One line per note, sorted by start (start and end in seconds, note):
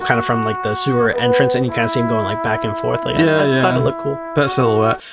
0.00 1.10 F#4
1.12 1.67 B3
1.67 4.44 E4
4.44 5.00 F#4